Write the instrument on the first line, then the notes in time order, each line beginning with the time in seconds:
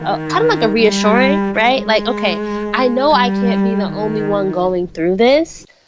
cello
0.00 D#3
0.77 G3
1.56 G#3
3.10 G3
3.87 D#3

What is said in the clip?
a kind of like a reassuring right? Like okay i know i can't be the only one going through this.